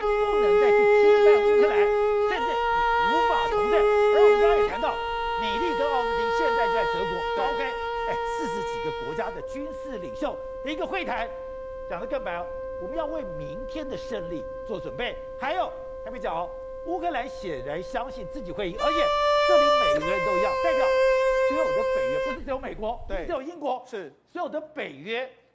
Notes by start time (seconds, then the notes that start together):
0.00 G#4
2.34 A#4
3.51 G#4
4.71 A#4
9.38 C5
18.79 D5
20.01 C5